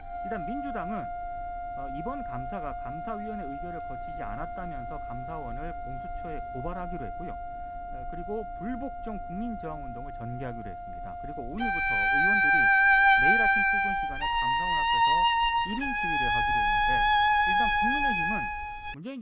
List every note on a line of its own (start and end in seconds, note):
0.00 11.58 F5
11.59 14.21 G5
14.21 15.78 A#5
15.80 18.94 G#5